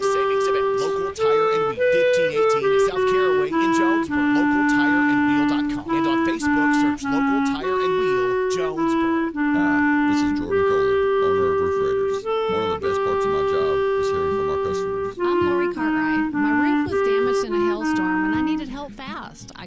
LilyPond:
\new Staff \with { instrumentName = "clarinet" } { \time 4/4 \tempo 4 = 103 g'2 a'4 b'4 | a'8 g'8 fis'4 e'4 d'4~ | d'2 e'4 d'4 | cis'4 fis'2 e'4 |
d'2 g'2~ | g'4 a'4 g'2~ | g'2 f'4 dis'4 | d'4 g'4 f'8 dis'4. | }